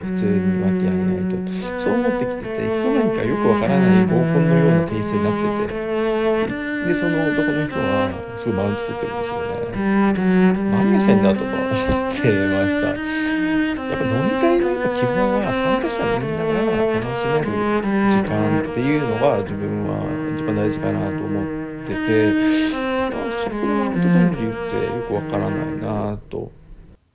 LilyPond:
\new Staff \with { instrumentName = "cello" } { \time 4/4 \tempo 4 = 74 fis2 b4 a4 | gis8 fis8 e4 gis4 a4 | d'4. c'8 ais2 | g8 fis8 g4 c'4 d'4 |
dis'4 c'4 b4 c'8 ais8 | a4 ais8 gis8 g8 dis8 ais4 | dis2. dis'4 | c'8 ais8 gis8 f8 ais4 dis4 | }